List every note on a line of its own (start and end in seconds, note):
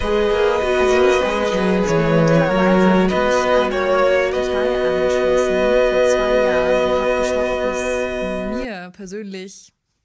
0.00 0.30 G#3
0.00 0.62 G#4
0.00 2.46 B4
0.00 1.83 D#5
0.30 0.61 A#3
0.62 0.89 B3
0.62 1.22 F#4
0.89 1.20 A#3
1.22 1.52 G#3
1.22 2.46 G#4
1.52 1.83 F#3
1.86 2.49 E3
1.86 3.08 C#5
2.46 3.11 F#3
2.46 8.65 F#4
2.46 3.08 A#4
3.08 3.72 B3
3.08 3.70 B4
3.08 3.70 D#5
3.71 4.34 A#3
3.71 4.32 C#5
4.32 8.65 B3
4.32 8.65 B4
4.32 8.65 D#5